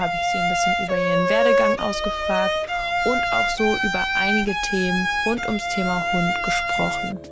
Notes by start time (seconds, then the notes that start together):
0.00 F5
0.88 C#5
1.77 D#5
2.67 F5
3.57 G5
4.47 G#5
5.36 F5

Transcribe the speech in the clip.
habe ich sie ein bisschen über ihren Werdegang ausgefragt und auch so über einige Themen rund ums Thema Hund gesprochen.